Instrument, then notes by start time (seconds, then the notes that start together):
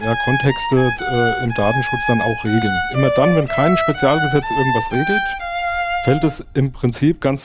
violin
0.00 G#5
0.48 A#5
0.76 G#5
0.98 F#5
1.49 G#5
2.45 F#5
2.94 D5
3.47 E5
3.94 F#5
4.42 A5
4.90 G5
5.39 F5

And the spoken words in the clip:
äh, ja, Kontexte äh, im Datenschutz dann auch regeln. Immer dann, wenn kein Spezialgesetz irgendwas regelt, fällt es im Prinzip ganz